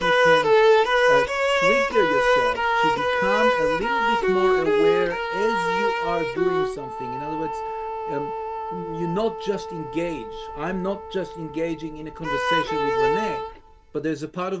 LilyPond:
\new Staff \with { instrumentName = "violin" } { \time 4/4 \tempo 4 = 142 b'4 a'4 b'4 cis''4~ | cis''8 b'4. ais'4 b'4~ | b'4 ais'4 fis'4 gis'4 | ais'2. fis'4 |
a'1~ | a'1~ | a'1~ | a'4 b'4 a'2 | }